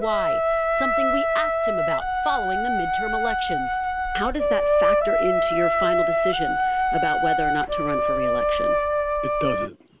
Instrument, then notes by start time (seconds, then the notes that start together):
flute
0.00 E5
1.99 F#5
4.38 D5
5.01 E5
6.32 F#5
7.68 D5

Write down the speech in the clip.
why, something we asked him about following the midterm elections. How does that factor into your final decision about whether or not to run for reelection? It doesn't.